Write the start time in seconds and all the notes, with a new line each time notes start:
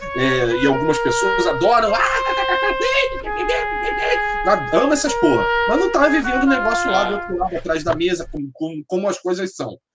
0.00 C#5
0.50 B4
0.72 A#4
1.87 C5
3.24 G#4
5.05 A#4
5.99 G#4
6.23 F#4
6.45 F4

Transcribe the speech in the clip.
é, e algumas pessoas adoram. Ah, ama essas porra, mas não tá vivendo o negócio lá do outro lado, atrás da mesa, como, como, como as coisas são,